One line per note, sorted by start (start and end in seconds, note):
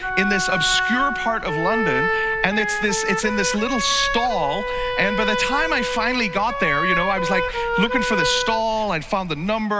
0.00 1.43 F#4
1.46 2.49 A4
2.49 2.85 G#4
2.87 3.22 A4
3.22 3.57 B4
3.57 4.29 C#5
4.29 6.43 B4
6.48 7.15 C#5
7.15 7.51 B4
7.53 7.88 A#4
7.88 8.60 B4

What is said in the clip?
in this obscure part of London, and it's this it's in this little stall. And by the time I finally got there, you know, I was like looking for the stall. I'd found the number.